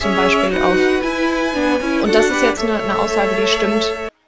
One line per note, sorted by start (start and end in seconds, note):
0.00 0.49 C#4
0.00 0.50 G#4
0.00 0.52 C#5
0.00 0.50 E5
0.49 1.01 D#4
0.49 1.02 F#4
0.49 2.05 B4
0.49 1.01 F#5
1.01 1.53 E4
1.01 1.54 E4
1.01 2.04 G#5
1.53 1.80 B3
1.53 1.79 D4
1.80 2.05 C#4
1.80 2.06 E4
2.04 2.56 D4
2.04 2.31 F#4
2.04 2.29 A4
2.04 2.55 F#5
2.29 2.56 G4
2.29 2.55 B4
2.55 4.09 A3
2.55 4.09 A4
2.55 4.09 C#5
2.55 4.09 E5